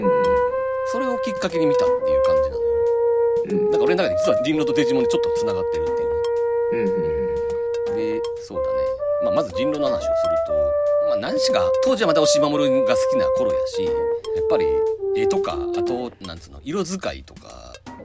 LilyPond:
\new Staff \with { instrumentName = "horn" } { \time 4/4 \tempo 4 = 120 b'4 c''2 b'4 | c''4 ais'2 gis'4 | dis''4 ais'2.~ | ais'1~ |
ais'4 c''4 d''4 c''8 d''8 | e''4 d''4. c''4. | d''4 c''2~ c''8 ais'8~ | ais'8 a'4. g'4 f'4 | }